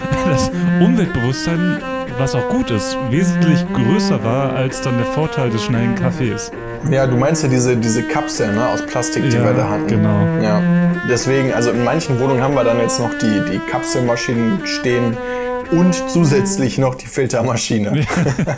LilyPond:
\new Staff \with { instrumentName = "cello" } { \time 4/4 \tempo 4 = 115 c'4 f4 f'8 dis'8 d'8 c'8 | b4 c'4 f4 g4 | c4 c'4 ais8 gis8 g8 f16 dis16 | ais8 ais,8 dis2 dis'4 |
d'4 dis'4 dis4 e4 | f4 f'8 e'8 d'8 c'8 ais4 | c'4 d'4 e'4 f'8 e'8 | d'8 c'8 b4 c'4 g4 | }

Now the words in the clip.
das Umweltbewusstsein, was auch gut ist, wesentlich größer war als dann der Vorteil des schnellen Kaffees. Ja, du meinst ja diese, diese Kapseln ne, aus Plastik, die ja, wir da hatten. Genau. Ja. Deswegen, also in manchen Wohnungen haben wir dann jetzt noch die, die Kapselmaschinen stehen und zusätzlich noch die Filtermaschine.